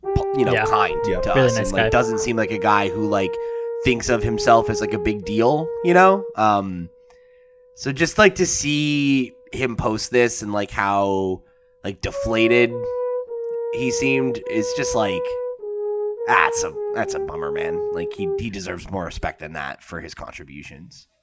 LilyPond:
\new Staff \with { instrumentName = "horn" } { \time 4/4 \tempo 4 = 104 g'4 a'8 ais'8 c''4 a'4 | ais'2. gis'4~ | gis'4 ais'2 b'4~ | b'1~ |
b'1~ | b'4 cis''4 b'4 ais'4~ | ais'4 b'2 gis'4 | ais'4 gis'8 g'8 gis'4. g'8 | }